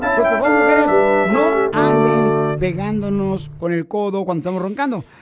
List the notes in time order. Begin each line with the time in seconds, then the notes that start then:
0.00 C#4 E4 F5 A5
0.12 E5
0.23 G5
0.42 D4 A4 F5
0.86 G3 B4 E5
1.30 A3 C#4 A4
1.52 G4
1.71 D3 A3 F#4 D5